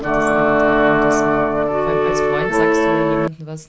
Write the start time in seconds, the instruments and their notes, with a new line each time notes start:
0.00 bassoon D3, clarinet A3, oboe F#4, flute D5
1.66 clarinet F#4, oboe A4
2.47 bassoon A3, clarinet E4, flute C#5